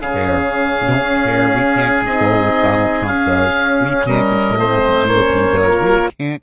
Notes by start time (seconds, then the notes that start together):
0.00 C#3 C#4 G#4 F5
1.01 C#4
2.05 C4 D#4 D#5
3.05 C#4 F5
4.06 G3 A#4 D#5
4.57 A3 C4 C5
5.07 A#3 C#4 C#5
5.61 F4 A#4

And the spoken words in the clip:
care. I don't care. We can't control what Donald Trump does. We can't control what the GOP does. We can't